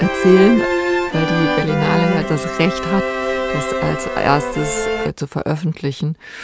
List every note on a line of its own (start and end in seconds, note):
0.00 0.55 E4
0.00 0.54 G4
0.00 1.11 C5
0.00 0.55 G5
0.54 1.10 F4
0.54 1.12 A5
1.10 1.65 B3
1.10 1.66 D4
1.10 1.65 D5
1.10 1.67 G5
1.65 2.21 G3
1.65 4.53 G4
1.65 2.19 B4
1.65 2.21 F5
2.19 4.00 C4
2.19 5.08 C5
2.19 4.53 E5
4.00 4.56 B3
4.53 5.09 A3
4.53 5.08 A4
4.53 5.08 F5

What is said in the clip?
erzählen, weil die Berlinale ja das Recht hat, das als erstes äh, zu veröffentlichen.